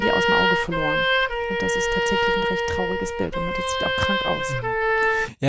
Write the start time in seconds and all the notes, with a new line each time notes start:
0.00 A#4
0.71 C5
1.29 A#4
3.32 C5
4.62 A4